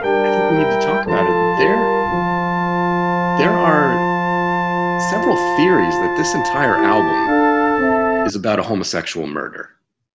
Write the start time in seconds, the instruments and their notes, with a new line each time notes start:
0.00 tuba G3, trombone D4, horn A#4, trumpet G5
0.54 trombone E4
1.05 tuba F3, trombone F4, horn A4, trumpet A5
1.55 tuba G3, horn A#4
2.08 tuba F3, horn C5
5.21 tuba F4
6.75 tuba E4, trombone G4
7.25 tuba D4, trombone A4, horn F5
7.78 tuba C4, horn E5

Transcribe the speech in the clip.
I think we need to talk about it. There there are several theories that this entire album is about a homosexual murder.